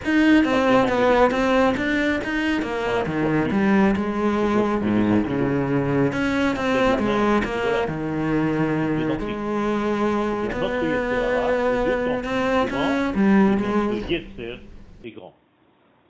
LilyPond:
\new Staff \with { instrumentName = "cello" } { \time 4/4 \tempo 4 = 137 dis'4 c'4 b4 c'4 | d'4 dis'4 ais4 dis4 | g4 gis2 gis,4 | cis2 cis'4 c'4 |
gis4 ais4 dis2~ | dis4 gis2. | b1 | c'4 cis'4 g4 gis4 | }